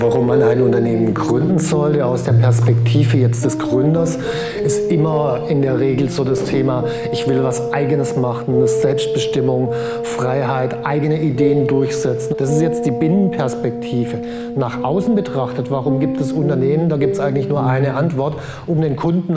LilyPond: \new Staff \with { instrumentName = "tuba" } { \time 4/4 \tempo 4 = 106 ais8 a8 g8 f8 dis4 f4 | ais,2 dis'8 d'8 c'8 ais8 | gis4 ais4 dis8 f8 g8 dis8 | ais2. a4~ |
a4 ais2. | a2 ais2~ | ais2 b2 | c'4 f4 g4 c4 | }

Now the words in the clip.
warum man ein Unternehmen gründen sollte, aus der Perspektive jetzt des Gründers, ist immer in der Regel so das Thema, ich will was Eigenes machen, Selbstbestimmung, Freiheit, eigene Ideen durchsetzen. Das ist jetzt die Binnenperspektive. Nach außen betrachtet, warum gibt es Unternehmen? Da gibt es eigentlich nur eine Antwort, um den Kunden